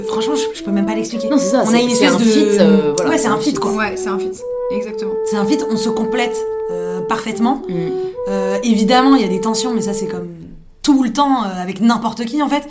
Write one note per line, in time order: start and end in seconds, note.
0.00 0.54 A4
0.55 1.09 E4
1.11 1.65 C#5
1.65 2.19 B4
2.21 3.52 A4
3.52 3.79 G4
3.81 4.35 F#4
4.38 4.87 B4
4.87 7.28 A4
7.28 7.55 G4
7.59 8.13 F#4
8.13 8.67 B4
8.68 10.30 A4